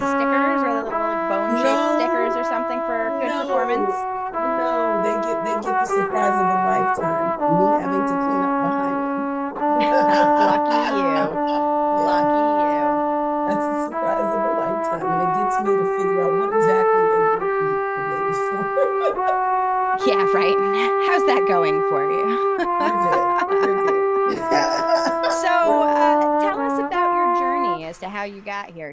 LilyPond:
\new Staff \with { instrumentName = "trombone" } { \time 4/4 \tempo 4 = 69 cis'4 e'2. | fis'4 e'4. fis'16 g'16 fis'4 | e'8 d'8 cis'2 d'4~ | d'8 cis'8 d'2. |
e'4~ e'16 fis'8. g'4 a'4 | g'2 fis'4 g'4~ | g'2 f'4 g'4 | e'4. d'4 cis'8 f'4 | }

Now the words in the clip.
stickers or little like bone shaped no, stickers or something for good no, performance? No, they get they get the surprise of a lifetime. Me having to clean up behind them. Lucky you. Yeah. Lucky you. That's a surprise of a lifetime. And it gets me to figure out what exactly they did eat the day before. yeah, right. How's that going for you? You're good. You're good. so, uh, tell us about your journey as to how you got here